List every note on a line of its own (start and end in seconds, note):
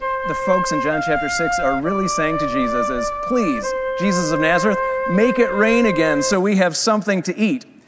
0.00 0.91 C5
0.91 1.82 F5
1.83 3.62 D5
3.62 6.35 C5